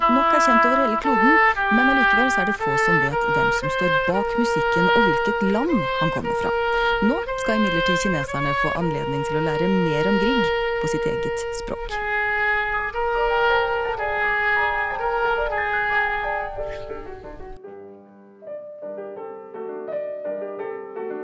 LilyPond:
\new Staff \with { instrumentName = "oboe" } { \time 4/4 \tempo 4 = 116 e'2 a'4 g'4~ | g'4 a'4 ais'4 c''4 | ais'2. c''4 | ais'2 c''2 |
cis''4 ais'2.~ | ais'2. gis'4~ | gis'4 ais'2 gis'4~ | gis'4 ais'4 gis'2 | }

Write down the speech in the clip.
nok er kjent over hele kloden, men allikevel så er det få som vet hvem som står bak musikken og hvilket land han kommer fra. Nå skal imidlertid kineserne få anledning til å lære mer om Grieg på sitt eget språk.